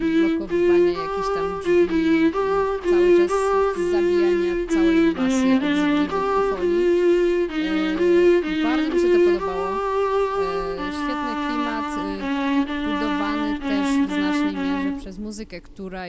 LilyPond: \new Staff \with { instrumentName = "viola" } { \time 4/4 \tempo 4 = 128 e'4 f'4 g'4. f'8 | e'4 g'4 f'4 g'4 | f'2 e'4 c'4 | d'4 g'4 f'2 |
dis'4 f'4 dis'4 f'4 | g'2. d'4~ | d'2 cis'4 d'4~ | d'4 cis'4 d'4 cis'4 | }